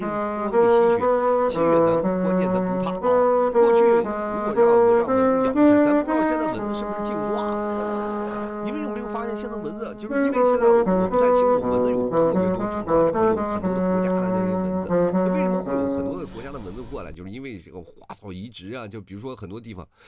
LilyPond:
\new Staff \with { instrumentName = "bassoon" } { \time 4/4 \tempo 4 = 119 gis4 ais4 b4 e4 | fis2 b4 ais4 | gis4 ais4 c'4 d'4 | dis'4 gis2.~ |
gis1 | cis'8 b8 ais8 fis8 b4 b,4 | e8 fis8 gis8 e8 a8 gis8 fis4~ | fis4. f8 fis4 cis4 | }